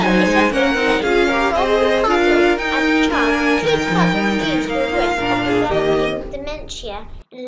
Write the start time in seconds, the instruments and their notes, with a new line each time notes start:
0.00 cello F#3, viola D#4, violin C5 G#5
0.25 cello G#3
0.50 cello A#3, viola C#4, violin A#4 F#5
0.74 cello C4, viola D#4
1.02 cello C#4, viola F4, violin G#4 F5
1.27 viola G4, violin A#4
1.54 cello C4, viola G#4, violin C5 D#5
2.06 cello D4, viola F4, violin A#4 F5
2.57 cello D#4, viola D#4, violin G5
3.10 cello A#3, viola D4, violin G#5
3.62 cello D#3, viola D#4, violin G5
3.89 cello F3
4.13 cello G3
4.42 cello D#3
4.65 cello A#3, violin F5
4.91 violin F4
5.16 cello A#2, viola D4, violin A#4
5.46 violin G#4
5.68 cello D#3, viola A#3, violin G4 D#5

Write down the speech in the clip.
it has been claimed that solving puzzles as a child could help reduce your risk of developing dementia in